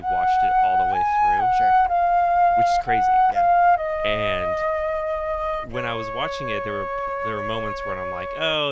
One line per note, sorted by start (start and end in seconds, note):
0.00 0.92 F#5
0.92 1.40 G#5
1.40 1.87 F#5
1.87 2.83 F5
2.84 3.32 F#5
3.34 3.76 F5
3.76 5.67 D#5
5.72 8.55 C#5